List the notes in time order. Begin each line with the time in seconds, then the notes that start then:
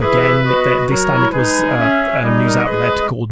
0.00 E3 G#4 B4 E5
0.42 B3 F#4 D#5
0.89 F#3 A#4 C#5
1.12 E4
1.30 G#3 D#4 G#4 B4
1.77 C#4 E5
2.21 G3 D#4 D#5
2.43 A#4
2.65 G#3 G#4 B4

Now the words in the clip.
again. Th- This time it was uh, a news outlet called